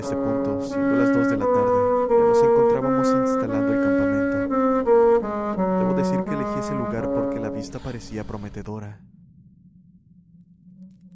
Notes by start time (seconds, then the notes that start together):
0.00 C#3
0.68 C#4
1.39 B3
2.07 A#3
2.79 C4
3.46 C#4
4.49 C4
4.84 A#3
5.21 G#3
5.56 F#3
6.25 G#3
6.95 C#3